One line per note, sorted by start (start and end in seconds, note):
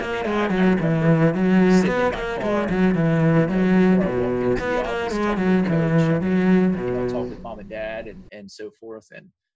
0.00 0.25 A#3
0.25 0.50 G#3
0.50 0.77 F#3
0.80 1.34 E3
1.34 1.86 F#3
1.86 2.13 B3
2.14 2.41 A#3
2.41 2.68 G#3
2.69 2.94 F#3
2.94 3.48 E3
3.48 4.02 F#3
4.04 4.58 B2
4.59 4.85 B3
4.85 5.11 A#3
5.11 5.37 G#3
5.37 5.64 F#3
5.68 6.21 E3
6.21 6.75 F#3
6.75 7.29 B2